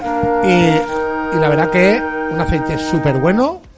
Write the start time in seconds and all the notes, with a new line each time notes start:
0.00 A#3 D4 A#4 F5
0.86 D#3 D#4 G5
2.58 D#4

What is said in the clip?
que- y, y la verdad que un aceite súper bueno,